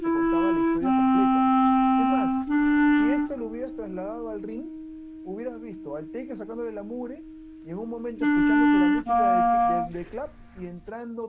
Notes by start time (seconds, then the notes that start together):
0.00 E4
0.80 C4
2.47 D4
3.27 D#4
8.19 D4
9.05 A#3